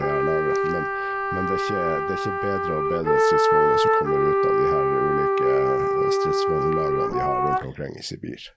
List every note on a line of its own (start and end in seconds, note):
0.00 3.02 G4
3.05 4.05 A4
4.05 7.10 G4
7.12 7.63 F#4